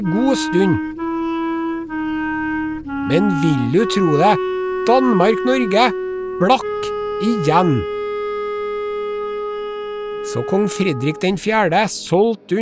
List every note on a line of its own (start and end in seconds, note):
0.00 0.94 D#4
0.95 1.86 E4
1.86 2.80 D#4
2.84 3.75 C#4
3.75 6.56 F#4
6.57 11.26 G#4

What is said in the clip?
god stund. Men vil du tro det, Danmark-Norge blakk igjen. Så kong Fredrik den fjerde solgte